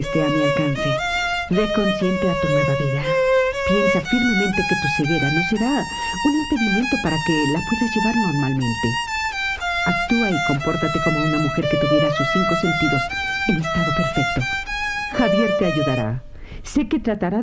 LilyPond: \new Staff \with { instrumentName = "violin" } { \time 4/4 \tempo 4 = 119 cis''4. dis''8 f''4 dis''4 | cis''2 c''4 cis''4 | fis''4 gis''4 g''4 ais''4~ | ais''4 g''8 gis''8 ais''4 a''4~ |
a''4 ais''4 a''8 g''8 f''4 | g''8 f''8 e''2 d''4 | e''4 f''4 g''4 e''4 | f''8 g''8 gis''4 d''4 dis''4 | }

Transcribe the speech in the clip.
esté a mi alcance. Ve consciente a tu nueva vida. Piensa firmemente que tu ceguera no será un impedimento para que la puedas llevar normalmente. Actúa y compórtate como una mujer que tuviera sus cinco sentidos en estado perfecto. Javier te ayudará. Sé que tratará